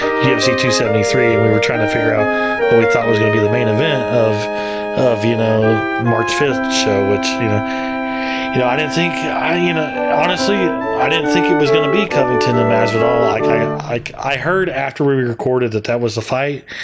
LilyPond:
<<
  \new Staff \with { instrumentName = "trumpet" } { \time 4/4 \tempo 4 = 139 dis''2 f''2 | g''4 gis''4 g''8 f''8 dis''4 | gis''1~ | gis''4 g''4 gis''4 g''4~ |
g''1~ | g''1~ | g''4 a''8 g''8 fis''4 e''4 | d''4 e''2 d''4 | }
  \new Staff \with { instrumentName = "horn" } { \time 4/4 ais'4 c''4 d''2 | dis''2 cis''4 c''4~ | c''1~ | c''1~ |
c''1~ | c''2. d''4 | c''8 ais'8 a'2~ a'8 g'8 | fis'4 b'4 a'8 g'8 fis'4 | }
  \new Staff \with { instrumentName = "trombone" } { \time 4/4 g'4. gis'8 ais'2~ | ais'4 gis'4 ais'4 dis'4~ | dis'1~ | dis'4 g'4 f'4 e'4~ |
e'1~ | e'2. d'4 | e'2 d'4 cis'4 | d'2 cis'4 a4 | }
  \new Staff \with { instrumentName = "tuba" } { \time 4/4 dis'8 d'8 c'4 ais8 gis8 g8 ais8 | dis'8 d'8 c'4 ais4 gis4~ | gis1~ | gis4 e'4 f'4 c'4~ |
c'1~ | c'2. b4 | c'4 cis'4 d'4 a4 | b8 a8 g4 a4 d4 | }
>>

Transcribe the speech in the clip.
UFC two seventy three, and we were trying to figure out what we thought was going to be the main event of of you know March fifth show, which you know you know, I didn't think I, you know, honestly, I didn't think it was going to be Covington and Masvidal. Like I, like I heard after we recorded that that was the fight,